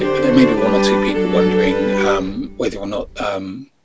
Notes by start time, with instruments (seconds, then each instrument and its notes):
0.00 cello D3, viola D4, violin G4 C5
0.28 violin F#4
0.56 cello G3, violin G4 B4
1.12 cello F#3, violin A4
1.68 cello G3, violin B4
1.94 violin G4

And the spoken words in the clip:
it, but there may be one or two people wondering um, whether or not um,